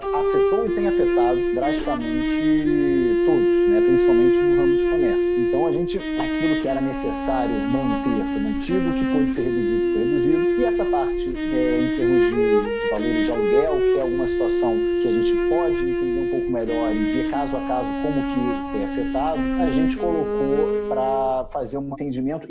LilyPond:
\new Staff \with { instrumentName = "viola" } { \time 4/4 \tempo 4 = 90 g'4 f'4. dis'16 d'16 dis'4 | f'1~ | f'4 dis'4 cis'2~ | cis'4 c'4 f'2~ |
f'4 dis'4 f'8 gis'8 ais'8 dis'8 | gis'8 fis'8 f'2.~ | f'4 dis'4 cis'2~ | cis'4 c'4 gis2 | }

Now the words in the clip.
afetou e tem afetado drasticamente todos, né, principalmente no ramo de comércio. Então, a gente, aquilo que era necessário manter foi mantido, o que pôde ser reduzido foi reduzido, e essa parte, é, em termos de, de valores de aluguel, que é alguma situação que a gente pode entender um pouco melhor e ver caso a caso como que foi afetado, a gente colocou para fazer um entendimento.